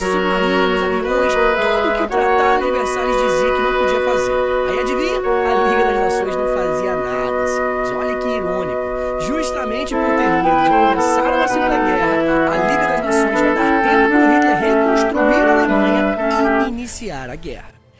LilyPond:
<<
  \new Staff \with { instrumentName = "flute" } { \time 4/4 \tempo 4 = 115 cis''2 dis''4 e''4 | fis''4 dis''2.~ | dis''2 fis''2 | dis''1~ |
dis''2. e''8 fis''8 | g''4 fis''2 e''4~ | e''2 g''4 fis''4 | e''4 d''4 e''2 | }
  \new Staff \with { instrumentName = "oboe" } { \time 4/4 ais'2 b'2 | cis''4 b'2.~ | b'2 cis''2 | b'1~ |
b'2. a'4 | b'8 c''8 a'8 c''8 b'8 a'4 fis'8 | gis'4 a'2.~ | a'8 g'8 fis'4 b'4 a'8 g'8 | }
  \new Staff \with { instrumentName = "clarinet" } { \time 4/4 fis'2. gis'4 | fis'1~ | fis'1~ | fis'1~ |
fis'2. e'4~ | e'2 dis'4 e'4 | b4 cis'8 d'8 e'8 cis'8 d'4 | cis'4 d'2 cis'4 | }
  \new Staff \with { instrumentName = "bassoon" } { \time 4/4 fis2 b8 ais8 gis4 | ais4 b2.~ | b2 ais2 | b1~ |
b2. c'4 | b8 a8 b4 b,4 e4~ | e4 a8 b8 cis'8 a8 d'4 | a4 b8 a8 g4 a4 | }
>>